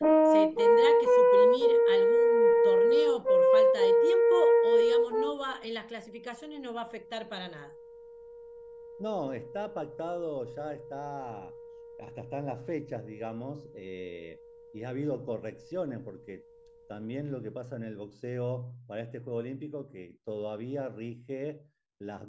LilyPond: \new Staff \with { instrumentName = "horn" } { \time 4/4 \tempo 4 = 112 dis'4 ais'4 b'4 ais'4~ | ais'2 c''4 ais'4~ | ais'4. a'8 ais'2~ | ais'1~ |
ais'1~ | ais'1~ | ais'1~ | ais'1 | }